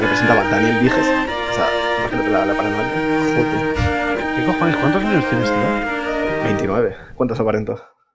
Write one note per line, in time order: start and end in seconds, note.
0.00 0.40 D4
0.00 0.41 F4
0.00 0.21 B4
0.00 0.43 G#5
0.23 0.85 A#4
0.40 0.82 D#4
0.40 1.24 D#4
0.40 0.84 G5
0.85 1.28 C4
0.85 1.27 C5
0.85 1.26 A5
1.26 2.08 A#3
1.26 2.09 F4
1.26 2.09 D5
1.26 2.10 A#5
2.08 2.91 D#4
2.08 3.74 D#4
2.08 5.01 A#4
2.08 3.75 G5
2.94 3.77 D#3
3.74 4.18 A#3
3.74 4.16 D4
3.74 4.17 F5
4.18 5.87 D#4
4.18 4.58 D#4
4.18 5.41 G5
4.58 5.00 D4
5.03 5.22 C4
5.03 5.85 C5
5.22 5.41 A#3
5.41 5.82 G#3
5.41 6.04 F5
5.82 6.23 A#3
5.82 6.27 D4
5.82 6.68 A#4
6.05 6.67 D#5
6.27 6.70 D#3
6.27 6.69 G4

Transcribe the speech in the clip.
que presentaba Daniel Dijes. O sea, imagínate la, la paranoia. Joder. ¿Qué cojones? ¿Cuántos años tienes, tío? 29. ¿Cuántos aparento?